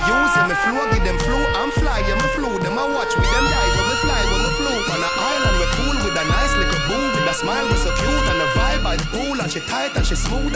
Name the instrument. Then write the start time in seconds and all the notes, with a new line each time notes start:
oboe
0.00 F4
0.48 G4
0.73 A4
0.97 A#4
1.95 C5
2.41 A#4
4.93 C5
5.96 C#5
6.90 C5
7.37 A#4
7.88 C5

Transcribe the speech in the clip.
use yeah me flow give them flu I'm fly yeah me flew them a watch me. Them die when me fly when me flew On a island we cool with a nice little boo With a smile we so cute. And a vibe by the pool And she tight and she smooth.